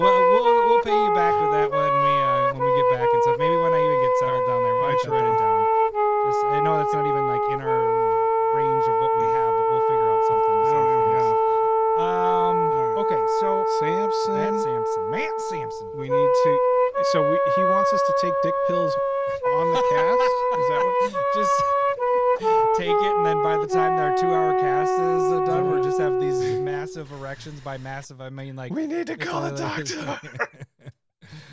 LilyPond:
\new Staff \with { instrumentName = "saxophone" } { \time 4/4 \tempo 4 = 71 b'8 ais'8 gis'4 cis''4 b'8 ais'8 | b'2 a'4 gis'4~ | gis'4 a'2.~ | a'1~ |
a'2. b'4 | cis''2. b'4~ | b'4 cis''4 b'8 a'8 gis'4 | fis'1 | }